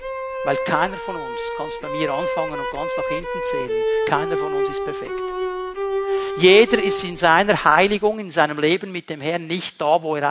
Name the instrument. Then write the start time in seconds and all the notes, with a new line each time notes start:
violin
0.00 C5
0.89 A#4
1.83 C5
2.50 B4
2.75 C5
3.22 B4
3.67 A4
4.13 G4
5.06 F#4
5.75 G4
6.44 F#4
6.65 G4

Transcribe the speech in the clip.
Weil keiner von uns kann es bei mir anfangen und ganz nach hinten zählen. Keiner von uns ist perfekt. Jeder ist in seiner Heiligung, in seinem Leben mit dem Herrn nicht da, wo er